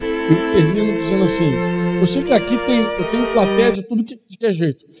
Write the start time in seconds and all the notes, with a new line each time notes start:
0.00 A3 C4 E4 A4
0.74 E4 A4 C5
1.48 F3 F4
2.23 A#3 A#4 D5
2.98 A3 G4 D#5
3.38 G3